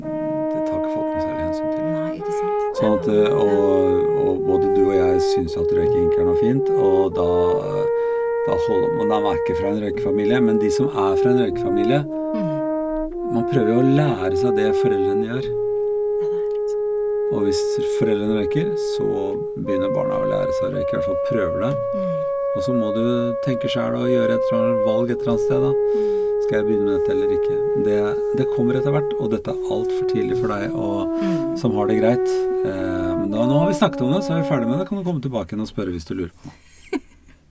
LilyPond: \new Staff \with { instrumentName = "horn" } { \time 4/4 \tempo 4 = 55 dis'2 gis'8 c''16 gis'4~ gis'16 | g'4 gis'4 g'8 a'8 ais'4~ | ais'4 gis'4 g'8 f'8 dis'4 | f'4 g'4 gis'2~ |
gis'2 c''4 cis''4~ | cis''2 c''4 gis'4~ | gis'2. fis'4 | e'4 fis'4 e'8 d'8 cis'4 | }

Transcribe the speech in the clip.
tar ikke folk noe særlig hensyn til. Nei, ikke sant. Sånn at, eh, og, og både du og jeg syns at røyking ikke er noe fint, og da, da holder man De er ikke fra en røykefamilie, men de som er fra en røykefamilie Mm. Man prøver jo å lære seg det foreldrene gjør. Ja, det er litt sånn. Og hvis foreldrene røyker, så begynner barna å lære seg å røyke. I hvert fall prøver det. Mm. Og så må du tenke sjæl og gjøre et valg et eller annet sted, da. Mm. Skal jeg begynne med dette eller ikke? Det, det kommer etter hvert, og dette er altfor tidlig for deg og, Mm. som har det greit. Eh, men da, nå har vi snakket om det, så er vi ferdig med det. Kan du komme tilbake igjen og spørre hvis du lurer på noe.